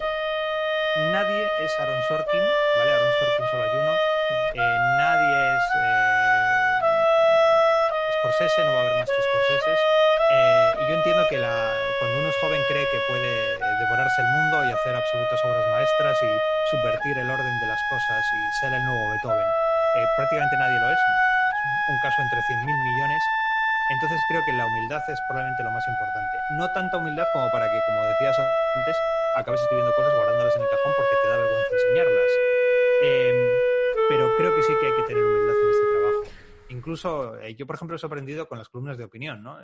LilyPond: \new Staff \with { instrumentName = "clarinet" } { \time 4/4 \tempo 4 = 53 dis''2 d''4 dis''4 | f''4 fis''4 e''4 dis''4 | cis''8 dis''8 e''8 dis''8 cis''2 | fis''4 dis''2 gis''4~ |
gis''4 e''4 fis''4 gis''4 | a''2 fis''2 | e''2 d''4 cis''4 | b'2 a'4 gis'4 | }